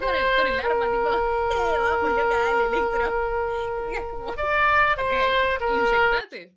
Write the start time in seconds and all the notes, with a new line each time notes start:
0.00 C5
0.63 A#4
4.36 D5
4.97 C5
5.60 A#4